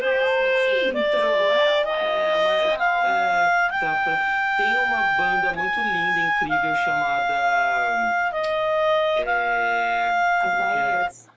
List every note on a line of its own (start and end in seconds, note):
0.00 0.92 C5
0.93 1.84 D5
1.84 2.77 D#5
2.78 3.70 F5
3.70 5.55 G5
5.55 6.47 G#5
6.48 8.32 F5
8.32 9.24 D#5
9.25 11.09 F5